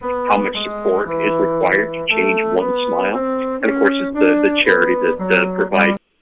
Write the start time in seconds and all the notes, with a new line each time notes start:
0.01 B3
0.54 G#3
1.05 E3
2.09 A3
2.59 B3
3.13 C4
3.60 C#4
4.13 D4
4.65 B3
5.18 F#3
5.71 G3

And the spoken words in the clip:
how much support is required to change one smile. And of course, it's the, the charity that uh, provides